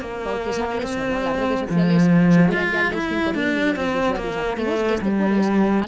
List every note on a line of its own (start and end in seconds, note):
0.00 0.82 A#3
0.82 1.65 C4
1.69 2.51 F3
2.51 2.93 F4
2.94 3.34 E4
3.34 3.75 D4
3.75 4.16 C4
4.16 4.57 A#3
4.57 4.99 A3
5.01 5.84 G3